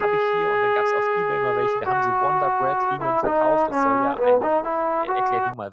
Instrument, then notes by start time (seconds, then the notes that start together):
trombone
0.00 G#4
1.85 F#4
3.00 E4
3.25 D#4
3.70 C#4
4.17 B3
4.42 D#4
4.63 E4
5.07 F#4